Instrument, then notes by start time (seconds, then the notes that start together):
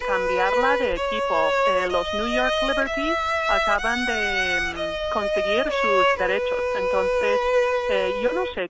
violin
0.00 B4
0.96 C#5
1.89 D#5
2.86 E5
3.78 F#5
4.76 D#5
5.69 C#5
6.16 B4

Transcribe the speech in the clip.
cambiarla de equipo. Eh, los New York Liberty acaban de mm, conseguir sus derechos. Entonces, eh, yo no sé